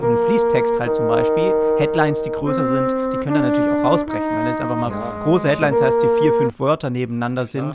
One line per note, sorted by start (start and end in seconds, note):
0.00 0.81 A#3
0.83 2.44 D#3
2.44 3.25 C4
3.27 4.06 D4
4.06 4.87 D#4
4.88 5.69 G#3
5.69 6.50 A#3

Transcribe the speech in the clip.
um den Fließtext halt zum Beispiel, Headlines, die größer sind, die können dann natürlich auch rausbrechen. Wenn jetzt einfach mal ja, große Headlines klar. heißt, die vier, fünf Wörter nebeneinander klar.